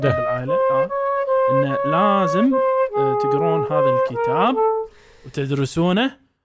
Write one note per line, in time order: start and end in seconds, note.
0.00 0.41 D#5
0.46 0.86 C5
0.86 1.25 C#5
1.25 1.65 C5
1.65 2.47 C#5
2.50 2.89 C5
2.89 3.69 G#4
3.69 4.10 C5
4.12 4.49 A#4
4.49 4.90 A4